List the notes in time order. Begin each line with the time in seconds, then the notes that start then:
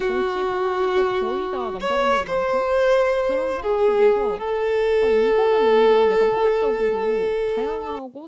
0.00 F#4
1.80 C#5
2.27 C5
3.62 G#4
4.38 A4